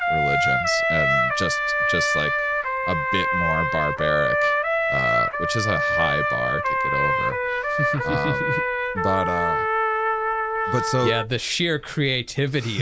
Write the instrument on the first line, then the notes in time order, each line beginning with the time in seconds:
trumpet
0.00 F5
0.64 E5
1.30 D5
2.64 C5
3.98 D5
4.63 E5
5.32 D5
6.63 C5
7.31 B4
7.62 D5
7.98 B4
8.96 A4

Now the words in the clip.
religions and just just like a bit more barbaric, uh, which is a high bar to get over. Um, but uh, but so yeah, the sheer creativity